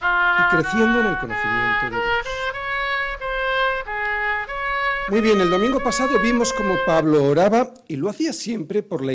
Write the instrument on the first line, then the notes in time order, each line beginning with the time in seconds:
oboe
0.01 F4
0.62 F#4
1.29 G#4
1.91 A#4
2.24 C5
2.53 C#5
3.20 C5
3.86 G#4
4.47 C#5
5.12 D#5
5.77 C#5
6.40 C5